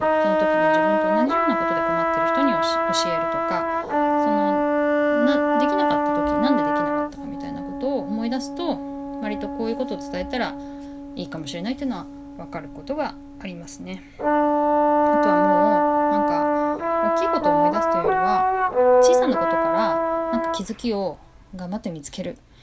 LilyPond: \new Staff \with { instrumentName = "trombone" } { \time 4/4 \tempo 4 = 93 dis'2 e'2~ | e'2 d'2~ | d'2. cis'4~ | cis'1~ |
cis'1~ | cis'2 d'2~ | d'2 e'4 d'8 e'8 | fis'4 b4 e'2 | }